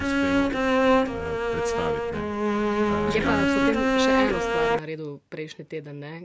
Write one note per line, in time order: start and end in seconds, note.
0.00 0.50 C#4
0.53 1.06 C4
1.06 2.13 A#3
2.13 3.20 G#3
3.23 3.74 C#4
3.74 4.27 C4
4.31 4.79 A#3